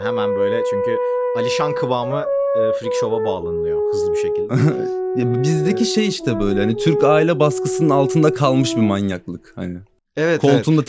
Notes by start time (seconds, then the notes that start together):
0.00 B4
1.99 C#5
2.10 D#5
2.23 C#5
2.82 B4
3.09 A4
3.39 G#4
4.49 F#4
6.18 E4
6.46 F#4
6.72 G#4
7.30 F#4
8.43 E4